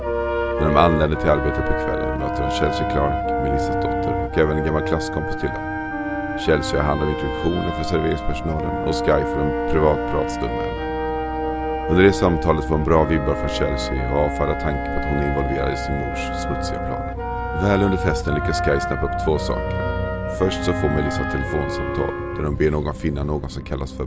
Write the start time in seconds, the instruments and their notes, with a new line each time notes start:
0.00 bassoon A#3, clarinet F4, oboe A#4, flute D5
0.55 oboe G#4
1.09 bassoon B3, clarinet D#4, oboe F#4, flute D#5
1.62 bassoon A#3
2.15 bassoon G#3, oboe B4, flute F5
3.22 bassoon A#3, clarinet D4, oboe A#4
4.27 bassoon D#3, clarinet D#4, flute G5
5.38 bassoon D#4
5.89 bassoon D4
6.41 bassoon C4, oboe C5
6.96 bassoon A#3
7.48 bassoon G#3, flute F5
8.56 bassoon A#3, clarinet D4, oboe A#4
10.73 bassoon D#3, clarinet D#4, flute G5
12.86 bassoon C4, oboe G#4, flute D#5
13.94 clarinet C#4, bassoon C#4, flute F5
16.09 bassoon C4
17.15 bassoon A#3, oboe A#4, flute F#5
18.23 bassoon G#3, oboe F4, flute F5
19.28 bassoon F#3, oboe A#4, flute D#5
20.37 bassoon G#3, clarinet C4, oboe G#4
21.42 bassoon C#3, clarinet F4, flute C#5